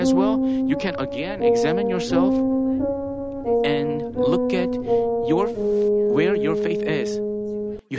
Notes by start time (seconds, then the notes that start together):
0.00 C4
0.69 C#4
1.39 A#3
2.09 C4
2.79 C#4
3.44 A#3
4.15 B3
4.86 A#3
5.55 G#3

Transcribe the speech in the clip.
as well, you can again examine yourself and look at your where your faith is. You